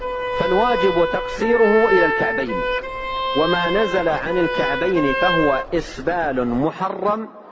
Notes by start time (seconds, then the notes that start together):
0.00 B4
1.40 A4
2.47 B4
2.82 C5
4.25 B4
4.94 C5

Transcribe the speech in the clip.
فالواجب تقصيره إلى الكعبين وما نزل عن الكعبين فهو إسبال محرم